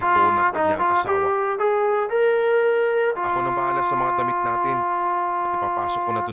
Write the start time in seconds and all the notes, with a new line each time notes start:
0.01 F4
0.54 D#4
0.78 F4
1.06 G4
1.58 G#4
2.09 A#4
3.15 F4